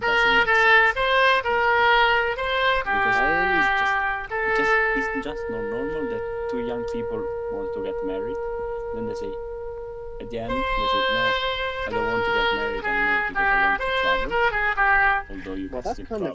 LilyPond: \new Staff \with { instrumentName = "oboe" } { \time 4/4 \tempo 4 = 126 ais'4 a'4 c''4 ais'4~ | ais'4 c''4 g'2~ | g'4 a'2 ais'4~ | ais'1~ |
ais'1~ | ais'2 c''2~ | c''4 ais'2 gis'4 | g'4 c''4 ais'8 gis'8 g'4 | }